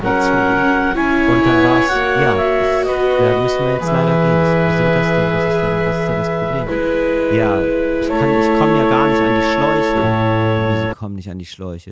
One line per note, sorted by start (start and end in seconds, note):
0.00 0.95 F#3
0.00 0.94 C#4
0.00 0.95 A#4
0.00 0.96 F#5
0.94 1.42 C#4
0.94 1.88 E4
0.94 2.86 C#5
0.94 1.87 G#5
1.44 1.92 B3
1.87 2.87 A#3
1.87 3.79 F#4
1.87 2.35 F#5
2.36 2.83 E5
2.83 3.81 B3
2.83 8.09 B4
2.83 3.79 D#5
3.80 6.66 E3
3.80 6.65 G#4
3.80 6.66 E5
6.66 8.08 G#3
6.66 10.93 E4
6.66 8.09 B4
8.08 9.98 A3
8.08 10.93 A4
8.08 10.93 C#5
10.00 10.93 A2